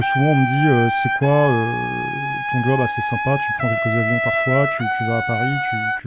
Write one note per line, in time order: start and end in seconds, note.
0.00 1.20 G5
1.21 3.59 G#5
3.59 4.79 E5
4.79 5.99 F#5